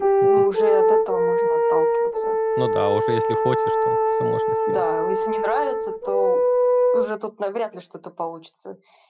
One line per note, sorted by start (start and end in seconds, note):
0.00 0.53 G4
0.54 1.07 A4
1.07 2.13 A#4
2.13 6.01 A4
6.02 7.09 B4